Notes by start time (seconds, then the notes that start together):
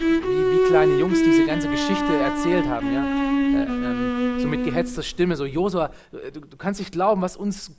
0.00 E4
0.22 F#4
1.09 E4
1.48 D4
2.80 C#4
3.66 B3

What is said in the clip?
wie, wie kleine Jungs diese ganze Geschichte erzählt haben. Ja? Äh, ähm, so mit gehetzter Stimme, so Josua, du, du, kannst nicht glauben, was uns